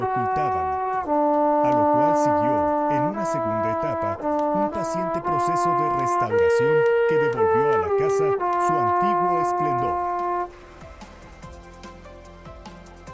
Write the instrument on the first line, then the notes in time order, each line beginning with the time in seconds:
trombone
0.00 F#4
1.05 D4
3.13 E4
4.19 D4
4.71 E4
5.23 F4
6.29 A#4
7.36 A4
7.86 G4
8.39 F4